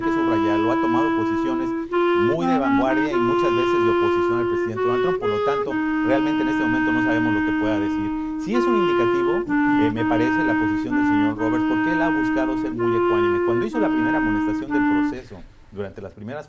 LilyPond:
\new Staff \with { instrumentName = "clarinet" } { \time 4/4 \tempo 4 = 127 e'1 | f'4 c'8 cis'8 dis'8 f'4.~ | f'2 fis'4 gis'4 | dis'1~ |
dis'2 f'2 | d'4 dis'2 d'4 | dis'2. f'4~ | f'4 dis'2 d'4 | }